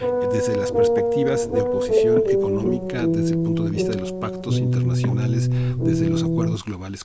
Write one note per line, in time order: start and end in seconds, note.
0.00 0.73 B3
0.73 1.48 A#3
1.52 1.88 B3
1.88 2.25 A3
2.25 2.62 G3
2.64 2.99 F#3
2.99 3.74 E3
3.76 4.48 F#3
4.48 5.79 B2
5.81 6.55 E3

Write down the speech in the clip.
desde las perspectivas de oposición económica, desde el punto de vista de los pactos internacionales, desde los acuerdos globales.